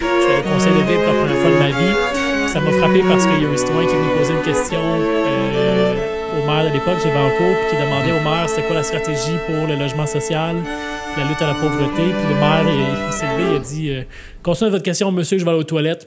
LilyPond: <<
  \new Staff \with { instrumentName = "violin" } { \time 4/4 \tempo 4 = 141 cis''4 dis''2 cis''4 | f''4 fis''4 b'4 cis''4 | b'2. cis''4~ | cis''4 d''4 e''2~ |
e''1~ | e''1~ | e''4 fis''2. | d''2 e''2 | }
  \new Staff \with { instrumentName = "violin" } { \time 4/4 ais'8 c''8 cis''4 c''4 gis'4 | cis''2 b'4 ais'4 | fis'2~ fis'8 gis'8 a'4~ | a'1~ |
a'1~ | a'1~ | a'1 | b'2. a'8 g'8 | }
  \new Staff \with { instrumentName = "viola" } { \time 4/4 f'4 ais'4 gis'8 fis'8 f'4 | gis'4 cis'4 fis'4. e'8 | d'2. e'4~ | e'4 a4 cis'2~ |
cis'1~ | cis'1~ | cis'4 d'2.~ | d'2. cis'4 | }
  \new Staff \with { instrumentName = "cello" } { \time 4/4 ais4 fis4 gis4 cis4 | cis'8 b8 ais8 gis8 fis2 | b,2 b4 a4~ | a8 g8 fis4 a2~ |
a1~ | a1~ | a4 d'2 d4 | g2. a4 | }
>>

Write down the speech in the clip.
je suis allé au conseil de ville pour la première fois de ma vie. Puis ça m'a frappé parce qu'il y a un citoyen qui est venu poser une question euh, au maire de l'époque, j'avais en cours, puis qui demandait au maire c'était quoi la stratégie pour le logement social, puis la lutte à la pauvreté. Puis le maire, il, il s'est levé, il a dit euh, Continuez votre question, monsieur, je vais aller aux toilettes.